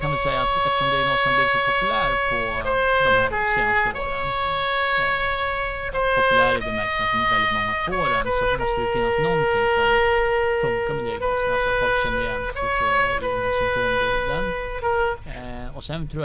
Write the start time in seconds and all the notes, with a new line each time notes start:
0.00 C#5
2.64 C5
3.30 G#4
3.94 C#5
5.93 C5
6.60 D#5
7.91 C#5
8.24 B4
8.59 A#4
11.20 B4
12.55 C#5
13.21 B4
14.82 A#4